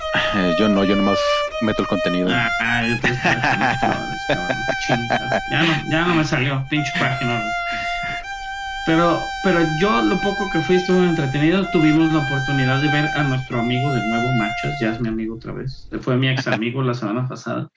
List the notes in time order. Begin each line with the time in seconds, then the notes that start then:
0.00 D#5
0.75 D5
1.50 D#5
2.28 F5
2.64 F#5
2.81 G#5
3.02 G5
6.74 F5
8.23 G5
11.63 F5
11.99 G5
13.51 F5